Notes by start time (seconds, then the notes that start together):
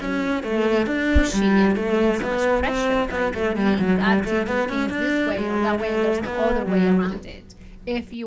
0.00 C#4
0.43 A3
0.86 D4
1.33 G3
1.75 A3
2.22 B3
2.64 C4
3.11 B3
3.34 A3
3.56 G3
3.78 F#3
4.02 G3
4.24 A3
4.47 B3
4.69 C#4
4.89 D4
5.37 G#3
5.79 A3
6.25 B3
6.66 F#3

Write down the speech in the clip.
and really pushy and putting so much pressure right? We got to do things this way or that way and there's no other way around it. If you